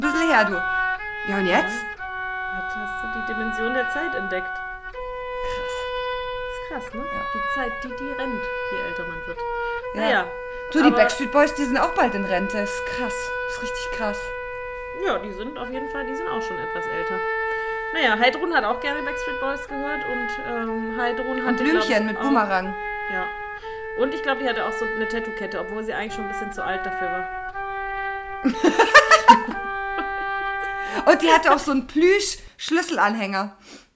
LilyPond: \new Staff \with { instrumentName = "oboe" } { \time 4/4 \tempo 4 = 61 f'8 fis'8 gis'4 fis'2~ | fis'4 b'2 cis''4 | b'4. ais'8 b'2~ | b'1 |
a'2. b'4 | gis'4 a'2 gis'4 | a'2~ a'8 g'8 fis'4 | g'4 a'4 g'2 | }